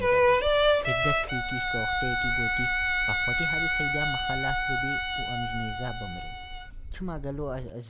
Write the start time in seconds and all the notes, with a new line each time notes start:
0.00 B4
0.41 D5
0.84 E5
1.28 F#5